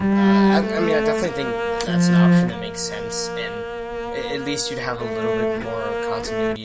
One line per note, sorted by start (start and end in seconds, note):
0.00 0.62 G3
0.62 1.24 A3
1.25 1.86 A#3
1.86 2.49 F3
2.50 4.99 A#3
4.99 5.61 A3
5.62 6.25 A#3
6.26 6.56 A3